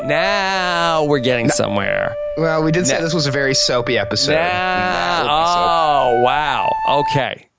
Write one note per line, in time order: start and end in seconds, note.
0.00 0.40 E5
0.40 5.59 D5
5.59 6.39 F#5
6.41 7.20 A5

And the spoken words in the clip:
Now we're getting now, somewhere. Well, we did say this was a very soapy episode. Oh, wow. Okay.